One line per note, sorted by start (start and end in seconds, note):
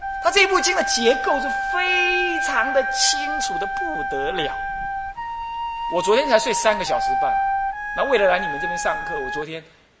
0.00 5.14 G5
5.15 6.86 A#5
6.86 7.71 G5
7.71 9.42 G#5